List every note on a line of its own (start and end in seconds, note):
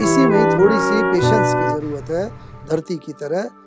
0.00 0.60 E3
0.00 0.30 E4
0.00 0.60 G4
0.00 0.29 C#5
0.29 0.61 D4
0.29 0.58 B4
0.58 1.20 F#3
0.58 1.20 C#4
0.58 1.78 F#4
0.58 1.17 A#4
1.17 1.79 B2
1.17 1.79 D4
1.17 1.76 B4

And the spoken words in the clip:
इसी में ही थोड़ी सी पेशेंस की ज़रूरत है धरती की तरह